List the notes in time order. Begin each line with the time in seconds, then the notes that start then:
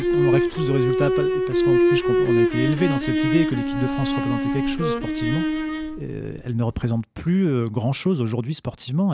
0.00 F4
0.55 F#4
1.51 F4
2.01 F#4
2.25 F4
2.50 D#4
2.78 C#4
3.01 D#4
3.52 C#4
4.79 A#3
5.01 D#4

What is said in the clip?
on rêve tous de résultats parce qu'en plus, on a été élevé dans cette idée que l'équipe de France représentait quelque chose sportivement. elle ne représente plus euh, grand chose aujourd'hui sportivement.